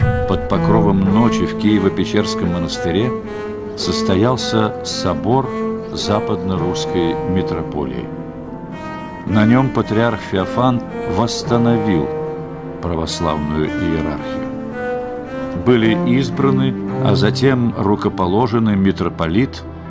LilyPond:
\new Staff \with { instrumentName = "double bass" } { \time 4/4 \tempo 4 = 110 b4 e4 a4 gis4 | a8 c'8 b8 a8 gis4 a4 | b4 c'4 a4 ais4 | dis1 |
dis'4 d'4 dis'4 c'4 | ais4 dis2. | dis'4 d'4 c'4 b4 | c'4 f4 g4 c4 | }